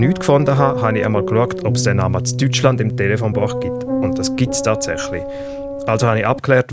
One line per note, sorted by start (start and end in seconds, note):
0.00 0.56 F#3
0.56 1.12 B3
1.13 1.67 F#3
1.67 3.33 B2
3.33 3.86 B3
3.86 4.42 C4
4.46 6.39 C#4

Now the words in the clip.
nichts gefunden habe, habe ich einmal geschaut, ob es den Namen in Deutschland im Telefonbuch gibt. Und das gibt es tatsächlich. Also habe ich abgeklärt,